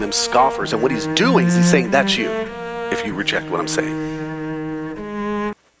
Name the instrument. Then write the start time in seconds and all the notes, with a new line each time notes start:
cello
0.00 A#3
0.61 D#3
1.21 F3
1.86 G3
2.16 A3
2.46 A#3
3.11 D#3
4.96 G#3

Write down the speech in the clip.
them scoffers. And what he's doing is he's saying, That's you if you reject what I'm saying.